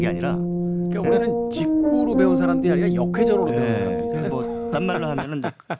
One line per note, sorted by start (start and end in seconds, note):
0.00 1.03 F3
1.03 1.55 A#3
1.55 1.82 D#4
1.83 2.09 D4
2.13 2.63 C4
2.63 3.15 F3
3.15 5.24 A#3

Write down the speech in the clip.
게 아니라 그러니까 우리는 직구로 배운 사람들이 아니라 역회전으로 배운 네. 사람들이잖아요. 뭐딴 말로 하면은